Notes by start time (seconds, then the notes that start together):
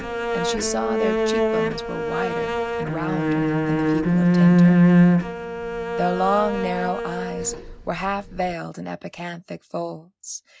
0.00 A#3
0.60 A3
1.71 A#3
2.87 D#3
4.04 F3
5.20 A#3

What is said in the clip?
and she saw their cheekbones were wider and rounder than the people of Tintern. Their long, narrow eyes were half veiled in epicanthic folds,